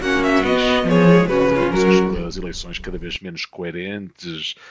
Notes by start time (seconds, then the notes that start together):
0.00 A#3 C#4 F#4 F#5
0.23 E5
0.43 B3 D#5
0.84 F3 G#4 C#5
1.08 G#3
1.27 C#3 C#4 F#4 B4
1.55 F4
1.71 F#3 F#4 A#4